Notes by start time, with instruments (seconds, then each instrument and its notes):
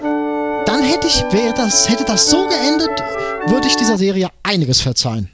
0.00 tuba D4, trombone D4, horn A4, trumpet F#5
0.58 tuba C#4
1.12 tuba B3, horn B4, trumpet G5
1.69 tuba C#4, trombone E4, horn A4
2.25 tuba D4, trombone D4, trumpet F#5
2.82 tuba C#4, trombone A4, trumpet E5
3.13 trombone G4
3.39 tuba D4, trombone F#4, trumpet A5